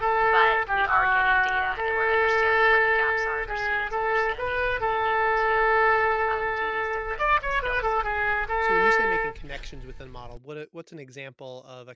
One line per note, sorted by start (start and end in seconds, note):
0.00 0.65 A4
0.67 0.88 G4
0.88 1.75 F#4
1.76 3.48 A4
3.48 3.91 G#4
3.91 4.34 A4
4.38 4.80 B4
4.80 7.18 A4
7.18 7.40 D5
7.42 7.62 C#5
7.62 7.82 B4
7.82 8.03 A4
8.03 8.47 G#4
8.48 9.35 A4